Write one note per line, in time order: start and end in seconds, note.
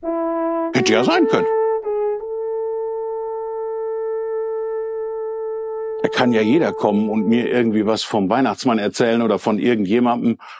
0.02 0.74 E4
0.74 1.10 F#4
1.11 1.83 A4
1.83 2.19 G#4
2.19 8.05 A4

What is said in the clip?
Hätte ja sein können. da kann ja jeder kommen und mir irgendwie was vom Weihnachtsmann erzählen oder von irgendjemandem.